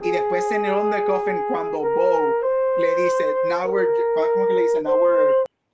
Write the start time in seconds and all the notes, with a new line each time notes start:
0.01 G#4
1.82 A#4
2.42 C5
3.64 A#4
4.85 C5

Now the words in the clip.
Y después en el on the coffin cuando Bo le dice, now we're, ¿cómo que le dice? Now we're